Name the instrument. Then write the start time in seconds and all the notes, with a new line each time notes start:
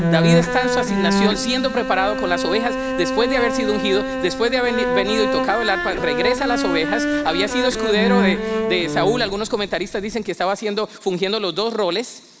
cello
0.00 E3
0.45 B3
0.87 G3
1.33 C4
4.64 B3
5.05 C4
5.47 F4
5.97 B3
6.38 C#4
6.81 D4
7.28 C#4
7.48 B3
7.74 A3
7.94 G3
8.36 A3
8.81 D3